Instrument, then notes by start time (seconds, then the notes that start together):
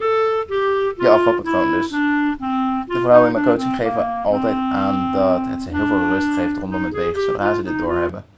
clarinet
0.00 A4
0.48 G4
0.96 F4
1.42 E4
1.89 D4
2.38 C4
2.87 F4
3.10 D#4
3.33 D4
3.56 C4
3.81 A#3
4.29 C4
5.70 D4
6.68 D#4
6.92 G#4
7.14 G4
7.39 F4
7.63 D#4
7.86 F4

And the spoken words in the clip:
Je afvalpatroon dus. De vrouwen in mijn coaching geven altijd aan dat het ze heel veel rust geeft rondom het wegen zodra ze dit doorhebben.